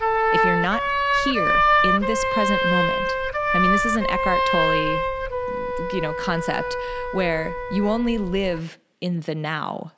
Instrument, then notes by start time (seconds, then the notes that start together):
oboe
0.00 A4
0.70 C#5
1.34 D5
2.01 C5
3.32 D5
4.00 C5
5.30 B4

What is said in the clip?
If you're not here in this present moment, I mean, this is an Eckhart Tolle, you know, concept where you only live in the now.